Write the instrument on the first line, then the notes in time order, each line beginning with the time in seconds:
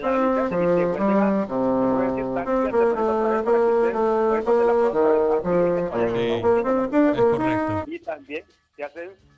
bassoon
0.02 C4
0.50 F3
0.97 G3
1.48 C3
2.45 C4
2.71 A#3
2.94 A3
3.44 A#3
3.92 A3
4.45 A#3
4.92 D#3
5.43 F3
5.91 A#2
6.42 A#3
6.63 C4
6.91 D4
7.16 A#3
7.37 D#4